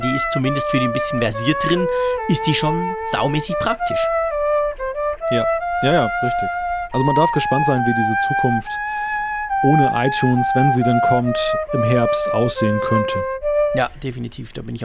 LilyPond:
\new Staff \with { instrumentName = "flute" } { \time 4/4 \tempo 4 = 139 e''4 d''2 cis''4 | b'4 a'2. | d''8 e''16 f''16 e''4 d''4 c''8 d''8 | e''4 f''2. |
ais''4 gis''4 g''2 | gis''2 g''4 gis''4 | g''4 f''4 dis''4 d''4~ | d''4 c''2 d''4 | }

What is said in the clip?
die ist zumindest für die ein bisschen versiert drin, ist die schon saumäßig praktisch. Ja, ja, ja, richtig. Also man darf gespannt sein, wie diese Zukunft ohne iTunes, wenn sie denn kommt, im Herbst aussehen könnte. Ja, definitiv. Da bin ich